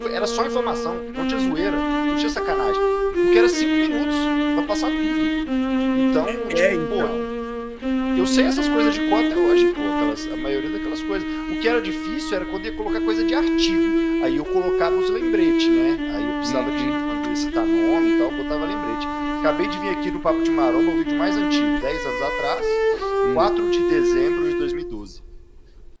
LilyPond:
\new Staff \with { instrumentName = "viola" } { \time 4/4 \tempo 4 = 77 ais4. c'8 d'4 g'4 | f'8 dis'8 d'4 dis'4 c'4 | ais2 c'4 d'8 dis'8 | f'8 d'8 dis'2.~ |
dis'8 e'2 fis'4 e'8~ | e'8 d'2 e'4 d'8~ | d'2 e'4 d'4 | b'4 a'8 g'8 f'2 | }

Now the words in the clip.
Era só informação, não tinha zoeira, não tinha sacanagem. Porque era 5 minutos para passar tudo. Então, é, tipo, então. Pô, Eu sei essas coisas de cota até hoje, pô, aquelas, a maioria daquelas coisas. O que era difícil era quando ia colocar coisa de artigo. Aí eu colocava os lembretes, né? Aí eu precisava uhum. de, quando ia citar nome e tal, eu botava lembrete. Acabei de vir aqui no Papo de Maromba, o vídeo mais antigo, 10 anos atrás, hum. 4 de dezembro de 2012.